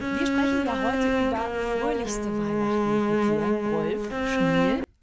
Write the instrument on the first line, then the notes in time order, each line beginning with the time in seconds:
cello
0.00 C#4
0.66 C4
1.36 A#3
2.05 G#3
4.10 C4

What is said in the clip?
Wir sprechen ja heute über fröhlichste Weihnachten mit dir, Rolf Schmiel.